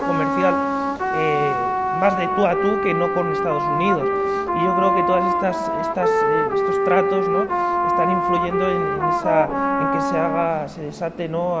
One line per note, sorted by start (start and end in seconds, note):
0.00 0.99 C#4
0.99 2.49 F#4
2.51 3.48 G4
3.48 3.98 F4
3.99 4.47 G4
4.47 5.46 F4
5.46 5.96 E4
6.01 6.50 A4
6.50 7.49 G4
7.49 8.49 F4
8.50 9.00 G4
9.00 9.23 F4
9.23 9.48 D#4
9.50 10.50 C#4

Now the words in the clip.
comercial eh, más de tú a tú que no con Estados Unidos. Y yo creo que todas estas, eh, estos tratos ¿no? están influyendo en, esa, en que se haga, se desate ¿no?